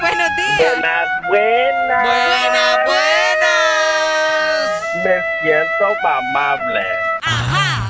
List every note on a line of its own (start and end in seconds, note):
0.00 0.60 G#5
0.61 1.21 F#5
1.22 2.41 F5
2.41 4.81 D#5
4.81 5.98 E5
5.98 6.58 F#5
6.59 7.19 E5